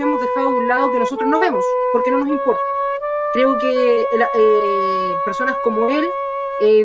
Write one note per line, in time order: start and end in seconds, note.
0.00 1.11 B4
1.12 1.49 A4
1.49 2.23 B4
2.26 2.99 C#5
2.99 3.73 D5
3.73 6.69 C#5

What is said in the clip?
hemos dejado de un lado que nosotros no vemos, porque no nos importa. Creo que eh, personas como él eh,